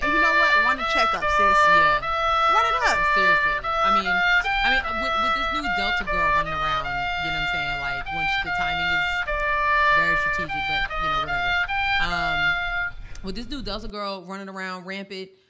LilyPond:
\new Staff \with { instrumentName = "oboe" } { \time 4/4 \tempo 4 = 149 d''2 e''4 d''4~ | d''4 e''2 d''4~ | d''4 e''4 f''4 g''4 | e''2 f''4 d''4 |
dis''4 f''2. | g''4 f''2 d''4~ | d''2 g''4 dis''4 | f''4 g''4 f''2 | }